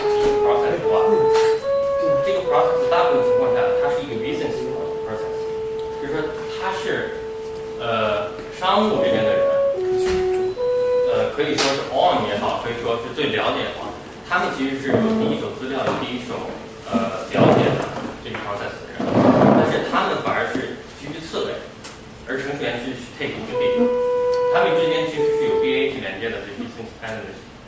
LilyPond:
\new Staff \with { instrumentName = "horn" } { \time 4/4 \tempo 4 = 74 gis'4 a'4 cis''4 b'4~ | b'4 a'2.~ | a'2. cis''4 | fis'4 b'4 a'2~ |
a'1~ | a'1~ | a'1~ | a'4 b'2 a'4 | }